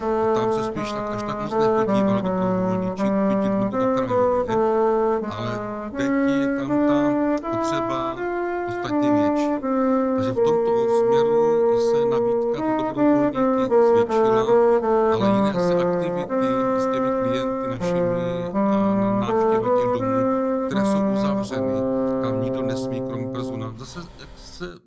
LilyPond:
\new Staff \with { instrumentName = "bassoon" } { \time 4/4 \tempo 4 = 81 a4 gis4 a8 g8 fis4 | g4 c'8 b8 a4 gis4 | cis'4 d'4 e'4 f'4 | d'4 c'4 ais2~ |
ais4 dis'8 d'8 c'8 ais8 a8 ais8 | a8 g8 f4 c'2 | f4 g4 a8 b8 c'4 | g4 c2. | }